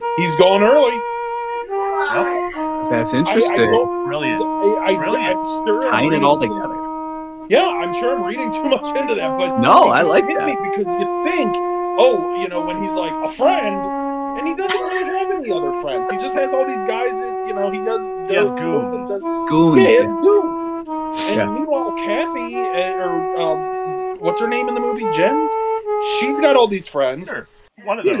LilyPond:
\new Staff \with { instrumentName = "saxophone" } { \time 4/4 \tempo 4 = 72 ais'2 g'8 f'8 dis'4 | f'4 dis'2.~ | dis'4 f'4 dis'8 d'8 c'4 | g'4 f'2 dis'4 |
cis'4. fis'4 f'8 fis'4~ | fis'2 b4 e'4~ | e'4 dis'4 e'4 fis'4~ | fis'4 gis'4 a'4 gis'4 | }